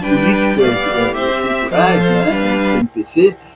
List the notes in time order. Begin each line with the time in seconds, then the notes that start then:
0.00 G3 D4 B4 G5
0.57 A3 G4 D5 F5
0.73 B3
1.14 C4 C5 E5
1.42 E5
1.71 F3 A4 D5 F5
1.98 C5
2.26 G3 D4 B4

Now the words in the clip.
políticas uh, culturais, né, o CNPC,